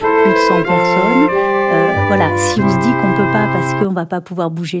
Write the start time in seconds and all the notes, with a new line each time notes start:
0.00 A3 E4 A4 C5
0.31 B4
0.64 F3 A4 C5 F5
1.28 G3 G4 D5
1.94 G2 B4
2.25 F4
2.56 C3 E4 G4 C5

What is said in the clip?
plus de 100 personnes. Euh, voilà, si on se dit qu'on peut pas parce qu'on va pas pouvoir bouger